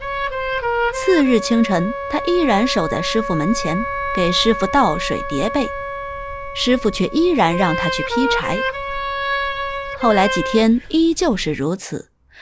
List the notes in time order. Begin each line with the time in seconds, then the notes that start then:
0.00 C#5
0.30 C5
0.61 A#4
0.92 C5
1.22 C#5
7.49 C5
8.10 A#4
8.42 C5
8.72 C#5
9.99 C5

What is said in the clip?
次日清晨，他依然守在师傅门前，给师傅倒水叠被。师傅却依然让他去劈柴。后来几天依旧是如此，